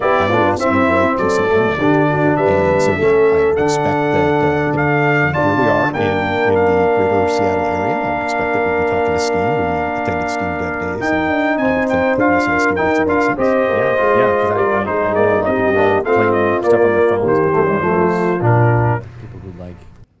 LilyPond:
<<
  \new Staff \with { instrumentName = "trumpet" } { \time 4/4 \tempo 4 = 101 d''4 e''4 d''2 | e''2 fis''2 | f''4 a''4 g''4 f''4~ | f''1~ |
f''2~ f''8 g''4 gis''8 | g''8 f''4 g''8 f''8 dis''4.~ | dis''8 d''8 c''8 d''8 dis''4 f''8 dis''8 | d''4 c''2 ais'4 | }
  \new Staff \with { instrumentName = "horn" } { \time 4/4 g'8 f'8 e'4 a'4 g'8 fis'8 | b'4 a'2.~ | a'4 d''4 ais'2~ | ais'1~ |
ais'2.~ ais'8 c''8~ | c''4 ais'4. c''4.~ | c''8 ais'8 gis'4 g'4 f'4~ | f'4 g'4 f'2 | }
  \new Staff \with { instrumentName = "trombone" } { \time 4/4 e'8 d'8 c'4. a8 d'4~ | d'4 cis'4 d'2~ | d'4 f'4 d'2~ | d'1~ |
d'2~ d'8 dis'4.~ | dis'8 f'4 dis'8 f'8 g'4 f'8~ | f'4 dis'4. d'8 c'4 | ais4. a16 g16 a4 d'4 | }
  \new Staff \with { instrumentName = "tuba" } { \time 4/4 b4 c'4 fis4 d4 | g4 a4 d2~ | d4 d'4 ais2~ | ais1~ |
ais2~ ais8 dis'8 d'8 c'8~ | c'8 d'4 dis'8 d'8 c'8 ais8 gis8~ | gis8 g8 gis8 ais8 c'8 ais8 a4 | ais4 dis4 f4 ais,4 | }
>>